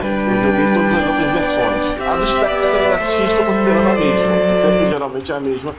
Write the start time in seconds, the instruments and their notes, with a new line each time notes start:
0.00 cello G3, viola D4, violin B4 G5
0.98 cello B3, violin D5
1.96 cello C4, viola G4, violin E5
2.03 violin E5
2.46 cello B3, violin D5
2.98 cello A3, viola A4, violin C5
3.47 cello G3
3.95 cello F#3, violin D5